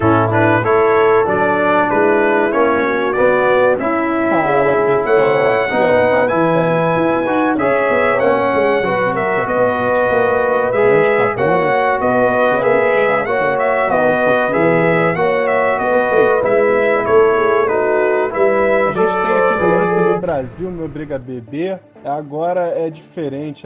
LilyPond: <<
  \new Staff \with { instrumentName = "trumpet" } { \time 4/4 \tempo 4 = 95 a'8 b'8 cis''4 d''4 b'4 | cis''4 d''4 e''2 | fis''2 gis''2 | e''4 fis''4. e''8 dis''4~ |
dis''4 e''4 fis''4 dis''4 | e''4 fis''8 e''8 dis''4 e''4 | fis''8 e''8 dis''4 e''4 cis''4 | b'4 e''4 d''2 | }
  \new Staff \with { instrumentName = "horn" } { \time 4/4 e'4 a'2 e'4~ | e'8 fis'4. e'4 gis'4 | cis''4 b'2. | cis''2 b'8 ais'8 b'4~ |
b'2 cis''4 b'4~ | b'4 cis''4 b'2 | cis''4 b'2 a'8 gis'8 | fis'4 b'4 a'8 c''8 b'8 a'8 | }
  \new Staff \with { instrumentName = "trombone" } { \time 4/4 cis'8 d'8 e'4 d'2 | cis'4 b4 e'2~ | e'4 dis'4 e'4. fis'8 | gis'4 cis'4 fis'2~ |
fis'4 gis'4 fis'2 | gis'4 fis'2 gis'4 | fis'2 e'2 | dis'4 e'4 a'4 gis'4 | }
  \new Staff \with { instrumentName = "tuba" } { \time 4/4 a,4 a4 fis4 gis4 | ais4 b4 cis'2 | a4 b4 e4 e'8 dis'8 | cis'8 b8 ais8 gis8 fis4 b4 |
ais4 gis4 ais4 b4 | ais8 gis8 ais4 b4 e4 | ais4 b8 a8 gis4 a4~ | a4 g4 fis4 f4 | }
>>